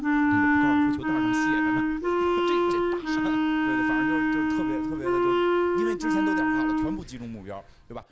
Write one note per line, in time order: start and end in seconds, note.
0.00 0.99 D4
0.99 1.99 D#4
2.00 3.00 F4
3.01 5.01 D#4
5.02 5.98 F4
5.98 6.98 D#4